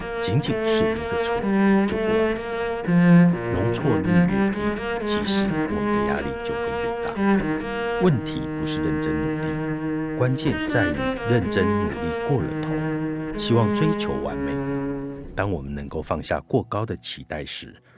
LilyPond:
\new Staff \with { instrumentName = "cello" } { \time 4/4 \tempo 4 = 126 ais4 a4 ais4 g4 | a4 ais4 f4 ais,4 | dis8 f8 g8 gis8 ais8 gis8 g8 dis8 | gis4 ais2 g8 dis8 |
ais4 dis2.~ | dis2 dis'8 d'8 c'8 ais8 | gis4 ais4 dis2 | gis2 cis2 | }